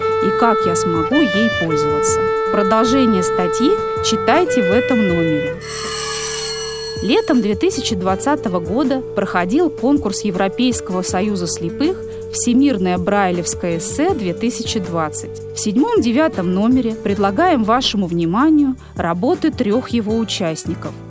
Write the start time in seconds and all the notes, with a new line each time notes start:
0.00 A4
1.11 D5
1.68 A4
4.45 B4
5.55 A4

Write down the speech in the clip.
и как я смогу ей пользоваться. Продолжение статьи читайте в этом номере. Летом 2020 года проходил конкурс Европейского союза слепых «Всемирное брайлевское эссе-2020». В седьмом-девятом номере предлагаем вашему вниманию работы трех его участников–